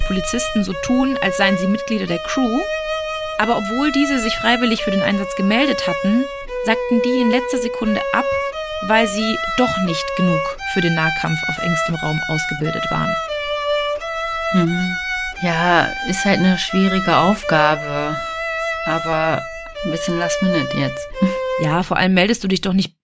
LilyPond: \new Staff \with { instrumentName = "violin" } { \time 4/4 \tempo 4 = 88 dis''4 cis''2 dis''4~ | dis''4 e''2 d''8 cis''8~ | cis''4. b'2 cis''8~ | cis''8 dis''4 e''4 cis''4 g''8~ |
g''8 fis''8 e''8 fis''4 e''4 d''8~ | d''8 e''4 fis''4 g''4.~ | g''8 e''4 d''8 e''2~ | e''4 d''2 c''4 | }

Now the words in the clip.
Polizisten so tun, als seien sie Mitglieder der Crew, Aber obwohl diese sich freiwillig für den Einsatz gemeldet hatten, sagten die in letzter Sekunde ab, weil sie doch nicht genug für den Nahkampf auf engstem Raum ausgebildet waren. Mhm. Ja, ist halt eine schwierige Aufgabe. Aber ein bisschen last minute jetzt. Ja, vor allem meldest du dich doch nicht